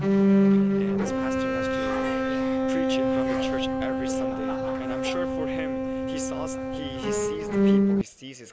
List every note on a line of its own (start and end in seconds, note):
0.00 1.00 G3
1.04 7.03 C4
7.03 7.52 G#3
7.52 8.01 G3